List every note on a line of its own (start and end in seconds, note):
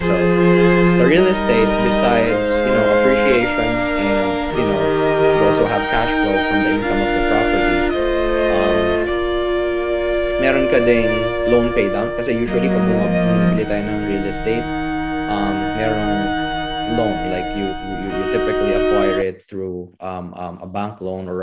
0.00 1.11 F3
0.00 1.16 F4
0.00 1.14 G#4
0.00 1.12 C5
1.11 2.24 G3
1.11 3.41 D#4
1.11 2.27 A#4
1.11 2.26 D#5
2.26 3.37 G#3
2.26 3.40 C5
2.26 4.52 F5
3.37 4.50 A#3
3.37 4.53 D4
3.37 7.93 A#4
4.51 5.64 D#3
4.51 5.66 G4
4.51 5.64 D#5
5.64 6.79 D#4
5.64 6.81 D#4
5.64 6.78 G5
6.80 7.94 D4
6.80 12.46 F4
6.80 7.89 F5
7.89 9.08 A3
7.89 9.06 C5
7.89 9.03 D#5
9.05 12.46 A#3
9.05 18.09 A#4
9.05 12.45 D5
12.46 13.02 F#3
12.46 13.57 A#3
12.46 13.60 D#5
13.02 13.58 F3
13.57 18.10 D#3
13.57 18.10 D#4
13.57 19.22 F#5
18.09 19.22 D#4
18.09 19.22 F#4
18.09 19.22 D#5